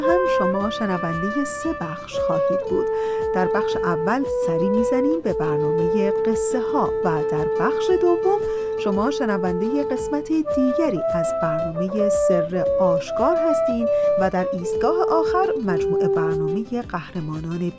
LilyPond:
\new Staff \with { instrumentName = "horn" } { \time 4/4 \tempo 4 = 115 c''4 d''2. | cis''4 a'2. | b'2 a'2~ | a'1~ |
a'1 | d''4 e''4. d''16 cis''16 d''4 | cis''4 e''4. d''4 cis''8 | a'2 g'2 | }